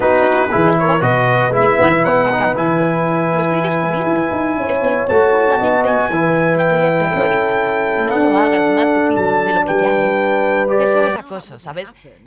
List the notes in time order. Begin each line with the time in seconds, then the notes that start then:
0.00 B3 D#4 F#4 B4
0.50 E3 E4 G#4
0.78 A#4 C#5
1.00 B2 F#4 B4 D#5
1.49 G#3 E4 E5
1.80 E3
2.05 B3 F#5
2.31 D#4
2.55 E3 E4 G#5
4.03 E4
4.31 D#4
4.56 C#4 C#5
4.81 B3
5.08 A3 F#4 A5
5.58 B3 D#5
5.86 G#5
6.09 E3 E4 B4
6.58 G5
7.08 A4
7.14 C#4
8.10 D4 F#5
8.16 D4
9.15 F#3 A5
9.65 G3 B4 G5
10.68 G4 D5